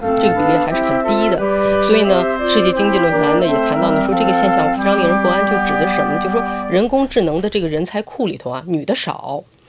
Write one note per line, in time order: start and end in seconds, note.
0.00 0.34 A3
0.00 0.33 C4
0.00 0.70 A4
0.00 0.66 F5
0.33 0.68 B3
0.33 0.67 D4
0.66 1.37 C4
0.66 1.03 E4
0.66 1.03 G4
0.66 1.34 E5
1.03 1.37 F4
1.03 1.37 A4
1.37 2.04 G3
1.37 2.39 G4
1.37 2.05 B4
1.37 2.04 D5
2.04 3.07 C4
2.04 2.74 C5
2.04 2.38 E5
2.38 2.73 F4
2.38 2.72 D5
2.72 3.08 E4
2.72 3.42 G4
2.72 3.06 C5
3.09 3.44 A#3
3.09 3.43 D4
3.09 3.39 D5
3.39 5.44 C4
3.39 3.74 C5
3.39 4.07 E5
3.45 3.77 A3
3.74 4.10 G3
3.74 4.08 A#4
4.10 4.75 F3
4.10 4.78 A4
4.10 4.78 F5
4.75 6.80 G3
4.75 6.82 G4
4.75 6.84 D5
5.44 6.81 B3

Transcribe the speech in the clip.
这个比例还是很低的。所以呢，世界经济论坛呢也谈到呢，说这个现象非常令人不安，就指的是什么呢？就是说人工智能的这个人才库里头啊，女的少。